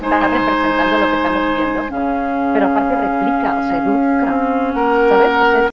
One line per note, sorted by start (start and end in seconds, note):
0.00 1.90 G#3
0.00 1.88 D#4
0.00 1.91 C5
0.00 1.90 G#5
1.88 3.80 C#3
1.88 5.69 C#4
1.88 4.75 G#4
1.88 4.73 F5
3.81 4.27 C#4
4.27 4.73 C4
4.73 5.69 A#3
4.73 5.70 A#4
4.73 5.68 F#5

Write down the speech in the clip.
está representando lo que estamos viviendo pero aparte replica, o sea, educa, ¿sabes? O sea, es